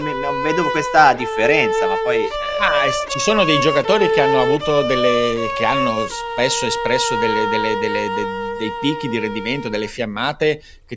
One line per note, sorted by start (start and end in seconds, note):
0.00 1.14 B4
1.18 2.30 A4
2.30 3.06 D5
3.08 3.83 C#5
3.83 4.59 A4
4.59 5.35 D5
5.36 6.10 C#5
6.10 9.89 A#4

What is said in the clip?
mi, vedo questa differenza, ma poi... Eh... Ah, ci sono dei giocatori che hanno avuto delle... che hanno spesso espresso delle, delle, delle, de, dei picchi di rendimento, delle fiammate che